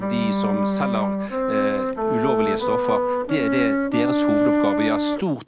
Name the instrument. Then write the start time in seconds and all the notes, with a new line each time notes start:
bassoon
0.00 G3
1.29 C4
1.96 A3
2.59 B3
3.28 C#4
3.90 D4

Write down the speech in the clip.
de som selger eh, ulovlige stoffer. Det er det deres hovedoppgave. Jeg har stor